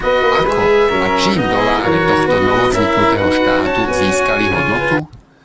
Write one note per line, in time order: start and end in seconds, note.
0.00 0.21 B3
0.00 0.44 F#4
0.00 0.89 B4
0.00 0.47 D#5
0.21 0.44 A#3
0.46 0.91 G#3
0.46 0.89 G#4
0.46 1.37 E5
0.89 1.35 F#3
0.89 1.34 C#4
0.89 1.34 A#4
1.35 1.80 B3
1.35 1.58 D#4
1.35 1.56 F#4
1.35 1.82 D#5
1.56 1.81 E4
1.56 1.79 G#4
1.81 2.04 E3
1.81 2.72 F#4
1.81 2.27 A#4
1.81 2.28 C#5
2.04 2.26 D#3
2.26 2.72 B3
2.26 2.72 B4
2.26 2.73 D#5
2.72 3.17 C#4
2.72 3.15 E4
2.72 3.17 A#4
2.72 3.16 E5
3.15 3.64 D#4
3.15 4.51 F#4
3.15 3.63 B4
3.15 3.62 F#5
3.64 3.87 C#4
3.64 4.77 C#5
3.64 3.87 A5
3.87 4.08 B3
3.87 5.00 G#5
4.08 4.54 C#4
4.54 4.99 C#3
4.54 5.00 F4
4.78 5.00 B4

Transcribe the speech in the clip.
ako a čím doláre tohto novovzniknutého štátu získali hodnotu?